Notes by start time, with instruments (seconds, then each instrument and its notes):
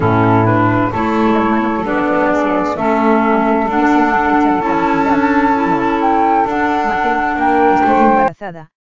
0.00 double bass A2, clarinet C#4, saxophone E4, flute A4
0.44 clarinet D4, flute B4
0.90 double bass A3, clarinet E4, saxophone A4, flute C#5
1.83 double bass B3, clarinet D4, flute D5
2.30 saxophone G#4
2.76 double bass A3, clarinet C#4, saxophone A4, flute E5
3.67 double bass D4, clarinet D4, flute F#5
4.59 double bass C#4, clarinet E4, flute A5
5.06 clarinet D4
5.54 clarinet E4
6.01 flute G5
6.44 double bass D4, clarinet D4, flute F#5
7.36 double bass A#3, saxophone A#4, flute G5
7.84 double bass A3, saxophone C5